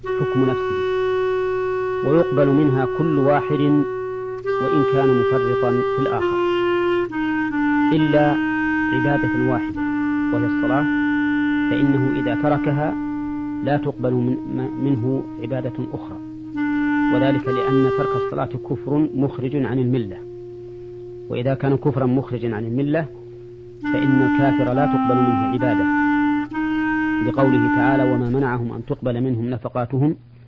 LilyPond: \new Staff \with { instrumentName = "clarinet" } { \time 4/4 \tempo 4 = 68 fis'1~ | fis'4 g'2 f'4 | dis'8 d'8 dis'2 d'4~ | d'2.~ d'8. dis'16~ |
dis'2~ dis'8. d'4 g'16~ | g'8. f'2.~ f'16~ | f'2. d'4 | c'4 d'4 dis'4 d'4 | }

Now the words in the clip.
حكم نفسه ويقبل منها كل واحد وإن كان مفرطا في الآخر إلا عبادة واحدة وهي الصلاة فإنه إذا تركها لا تقبل من منه عبادة أخرى. وذلك لأن ترك الصلاة كفر مخرج عن الملة. وإذا كان كفرا مخرجا عن الملة فإن الكافر لا تقبل منه عبادة. لقوله تعالى وما منعهم أن تقبل منهم نفقاتهم